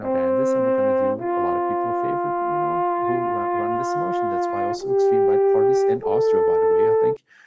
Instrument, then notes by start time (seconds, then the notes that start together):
horn
0.02 C4
1.18 F4
4.79 G4
6.01 A4